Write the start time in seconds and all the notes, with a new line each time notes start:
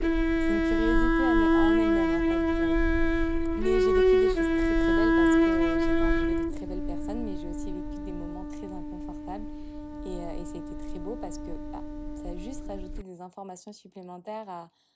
0.02 E4
3.61 F#4
4.34 E4
6.49 D4